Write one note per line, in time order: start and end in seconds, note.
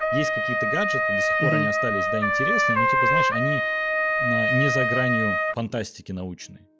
0.00 2.21 D#5
2.21 2.76 D5
2.76 3.31 C5
3.31 5.54 D#5